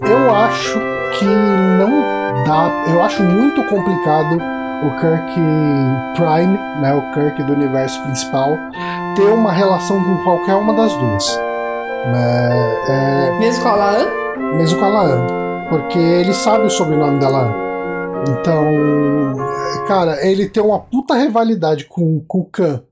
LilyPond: <<
  \new Staff \with { instrumentName = "trumpet" } { \time 4/4 \tempo 4 = 96 c''8 d''8 e''4 fis''4 g''8. ais''16 | a''4 g''4 a''4 g''4~ | g''1~ | g''2 a''2~ |
a''2 g''2 | a''2 d''4 e''4 | f''1~ | f''4 dis''2 cis''4 | }
  \new Staff \with { instrumentName = "horn" } { \time 4/4 g'4 c''2 b'4 | d''4. c''2~ c''8~ | c''1~ | c''1~ |
c''4 d''2 c''4~ | c''2 ais'8 a'8 g'4 | a'4 ais'4 c''4 f'4 | ais'2 gis'2 | }
  \new Staff \with { instrumentName = "trombone" } { \time 4/4 e'8 f'8 g'4 a'4 d'4 | f'4 g'4 f'4 e'4~ | e'1~ | e'2 f'2~ |
f'2. e'4 | f'2. c'4~ | c'4 cis'4 c'4 cis'4~ | cis'2 c'4 f'4 | }
  \new Staff \with { instrumentName = "tuba" } { \time 4/4 c4 c'8 b8 a4 g4 | d'4 e'4 f'4 c'4~ | c'1~ | c'2 f2 |
f'4 d'4 ais2 | a8 g8 f4 ais4 c'4 | f4 ais4. a8 ais8 gis8 | fis8 f8 fis8 dis8 gis4 cis4 | }
>>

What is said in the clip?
Eu acho que não dá. Eu acho muito complicado o Kirk Prime, né, o Kirk do universo principal, ter uma relação com qualquer uma das duas. Né, é, mesmo com a Laan? Mesmo com a Laan. Porque ele sabe o sobrenome da Laan. Então, cara, ele tem uma puta rivalidade com, com o Khan.